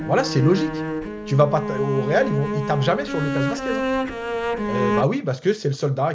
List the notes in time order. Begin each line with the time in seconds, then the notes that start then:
0.00 D#3
1.04 G#3
3.06 C#4
3.56 C4
4.08 A#3
4.57 G#3